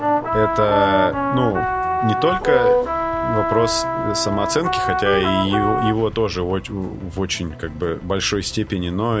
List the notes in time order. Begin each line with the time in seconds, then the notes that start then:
0.00 D4
0.24 E4
0.69 D4
1.11 C#4
1.54 F#4
2.44 B3
2.85 E4
4.64 F#4
5.04 G4
5.24 E4
5.52 F#4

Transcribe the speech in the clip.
это ну не только вопрос самооценки, хотя и его, его тоже в, в очень как бы большой степени, но